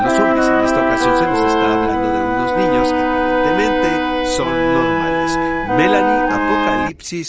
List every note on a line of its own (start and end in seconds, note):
0.00 0.94 C4
0.00 2.50 E4
0.00 0.34 G4
0.00 0.35 E5
0.35 0.62 F#4
0.35 0.66 D#5
0.62 1.25 G4
0.62 0.97 E5
0.97 1.29 B3
0.97 4.41 F#5
1.25 1.91 A3
1.25 1.88 C5
1.91 4.41 B3
1.91 6.27 B4
2.50 4.38 D#4
4.40 5.65 E3
4.40 5.65 E4
4.40 5.66 G#5
5.65 6.28 B3
5.65 6.89 D#4
5.65 6.26 F#5
6.26 6.89 G#3
6.26 6.89 C5
6.26 6.89 G#5